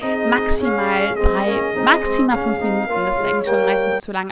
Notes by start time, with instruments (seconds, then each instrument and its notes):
0.00 tuba C4, trombone D#4, horn G#4, trumpet D#5
0.59 tuba C#4, trombone C#4, trumpet F5
1.15 tuba G#3, trombone C4, trumpet D#5
1.44 tuba A#3, trombone C#4
1.74 tuba C4, trombone D#4
2.01 tuba G#3, trombone C4
2.29 tuba C#4, trombone C#4, trumpet F5
2.60 tuba C4, trombone D#4
2.86 tuba A#3, trombone F4, horn C#5
3.18 tuba G#3
3.45 tuba G3, trombone A#3, trumpet G5